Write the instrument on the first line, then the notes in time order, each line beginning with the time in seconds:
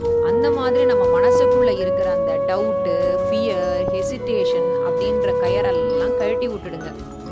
horn
0.00 A#4
0.59 B4
1.76 C#5
4.19 B4